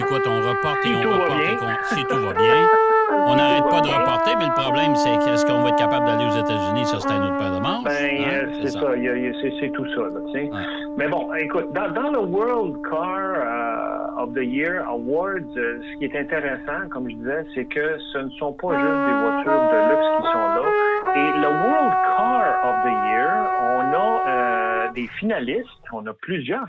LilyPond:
\new Staff \with { instrumentName = "trombone" } { \time 4/4 \tempo 4 = 77 g'2. a'4 | d'4 e'4 d'2~ | d'4 cis'4 d'2~ | d'1~ |
d'1~ | d'1 | cis'4 dis'4 e'8 gis'8 fis'4~ | fis'1 | }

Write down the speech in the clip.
Écoute, on reporte Si et on reporte. et si tout va bien. On n'arrête pas de bien. reporter, mais le problème, c'est qu'est-ce qu'on va être capable d'aller aux États-Unis? Ça, c'est un autre paire de manches. Ben, Hein? euh, c'est ça, c'est tout ça, là, tu sais. Ouais. Mais bon, écoute, dans, dans le World Car euh, of the Year Awards, ce qui est intéressant, comme je disais, c'est que ce ne sont pas juste des voitures de luxe qui sont là. Et le World Car of the Year, on a euh, des finalistes, on a plusieurs